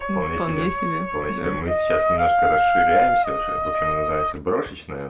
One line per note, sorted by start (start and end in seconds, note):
0.00 1.64 C#5
1.67 2.17 D#5
2.17 3.24 F5
3.24 4.33 D#5